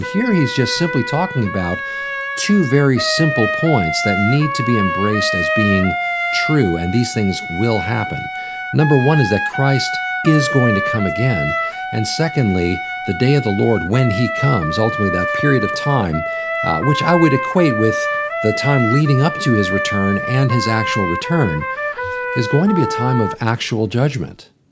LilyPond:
\new Staff \with { instrumentName = "trumpet" } { \time 4/4 \tempo 4 = 82 b'2 cis''2 | dis''4 f''4 cis''4 dis''4 | f''4 fis''2. | gis''4 fis''4 d''4 e''4 |
fis''2. e''4 | d''2 e''4 c''4 | d''4 e''4 d''2 | c''4 b'8 c''16 d''16 b'4 a'4 | }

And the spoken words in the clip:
Here he's just simply talking about two very simple points that need to be embraced as being true, and these things will happen. Number one is that Christ is going to come again. And secondly, the day of the Lord, when he comes, ultimately that period of time, uh, which I would equate with the time leading up to his return and his actual return is going to be a time of actual judgment.